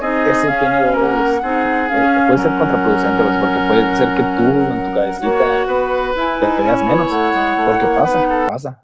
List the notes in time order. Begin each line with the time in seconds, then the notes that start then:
0.00 C4 D#4 G#4 D#5
0.47 C#4 F5
0.92 A#3 A#4
1.00 F#5
1.42 C4 D#4 G#4
1.89 C#4 F5
2.35 F#3 A#4 F#5
5.19 A#3 F#4 C#5
5.66 B3 B4
6.16 E4 G#5
6.39 D#4
6.64 C#4 C#5
6.85 B3
7.09 A3 F#5
7.34 G#3
7.56 A3
7.80 A#3
8.03 B3 D#4 B4
8.29 A4